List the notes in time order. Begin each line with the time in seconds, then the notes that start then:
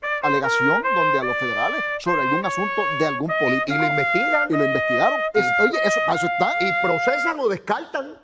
0.02 D5
0.22 C5
0.43 A#4
0.83 C5
1.21 D5
2.06 C5
2.42 C#5
3.28 D#5
3.69 F5
4.51 D#5
5.34 F5
5.72 D#5
6.13 F5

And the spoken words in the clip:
alegación donde a los federales sobre algún asunto de algún político. y lo investigan. Y lo investigaron. Es- oye, eso, para eso están. y procesan o descartan.